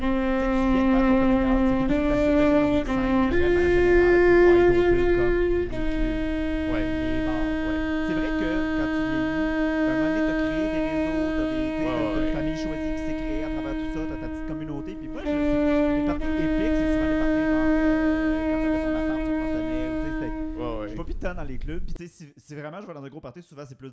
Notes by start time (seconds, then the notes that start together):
0.00 C4
1.89 D4
2.87 C4
3.31 F4
5.70 D#4
15.24 D4
16.19 D#4